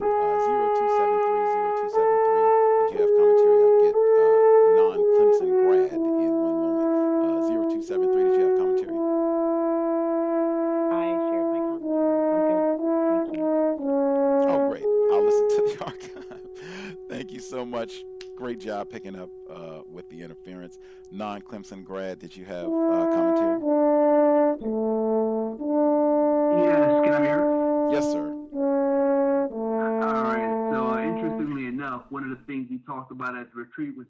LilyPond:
\new Staff \with { instrumentName = "horn" } { \time 4/4 \tempo 4 = 61 gis'2 a'4 gis'4 | a'4 gis'8 fis'8 e'2 | fis'4 e'2. | dis'4 e'8 dis'8 cis'4 gis'4 |
fis'1~ | fis'2. e'4 | d'4 a4 d'2~ | d'4 cis'4 a2 | }